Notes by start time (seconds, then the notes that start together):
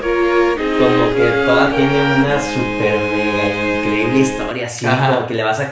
0.00 A#3 F4 A#4 C#5
0.55 C4 D#4 G#4 D#5
1.12 C#4 F5
1.70 A#3 A#4 G5
2.26 G#3 D#4 C5 G#5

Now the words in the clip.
como que toda tiene una super mega increíble historia, así como que le vas a